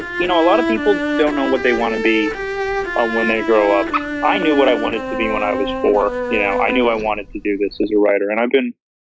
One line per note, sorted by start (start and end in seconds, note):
0.00 0.26 F4
0.26 0.76 E4
0.76 1.28 D4
1.30 1.56 E4
1.56 1.81 G4
1.81 2.33 A4
2.34 2.85 G4
2.85 3.36 F4
3.36 3.87 E4
3.89 4.92 D4
4.93 5.95 C4
5.95 6.98 B3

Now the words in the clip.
you know, a lot of people don't know what they want to be uh, when they grow up. I knew what I wanted to be when I was four. You know, I knew I wanted to do this as a writer, and I've been